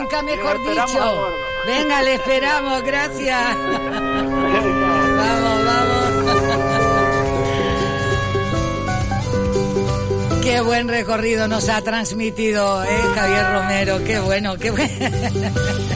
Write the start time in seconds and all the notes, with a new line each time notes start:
0.00 C5
3.28 C#5
3.91 D#5
4.30 C#5
4.62 D5
5.24 E5
6.25 D5
6.42 C#5
6.58 D5
7.26 C#5
9.22 B4
12.83 A#4
13.17 F#4